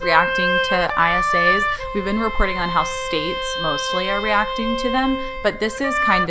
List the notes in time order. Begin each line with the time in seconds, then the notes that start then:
0.00 C5
0.88 D5
1.78 C5
5.82 D5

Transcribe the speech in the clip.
reacting to ISAs. We've been reporting on how states mostly are reacting to them, but this is kind